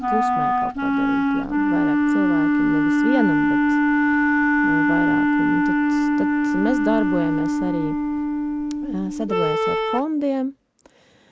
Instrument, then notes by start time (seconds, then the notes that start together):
clarinet
0.00 B3
0.74 C#4
1.46 D4
9.29 A4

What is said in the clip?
plusmai kaut ko darīt, jā, vairāk cilvēkiem, nevis vienam, bet vairāk, un tad, tad mēs darbojamies arī, sadarbojamies ar fondiem,